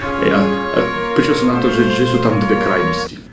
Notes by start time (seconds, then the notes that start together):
0.00 C#4 F4 G#4 C#5
0.77 A#3 A#4
1.52 A3 C5
2.30 A#3 A#4 C#5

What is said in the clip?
a, a prišiel som na to, že, že sú tam dve krajnosti.